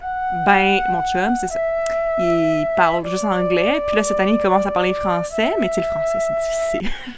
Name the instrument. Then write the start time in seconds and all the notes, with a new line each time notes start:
flute
0.00 F#5
1.49 E5
3.02 D5
5.29 E5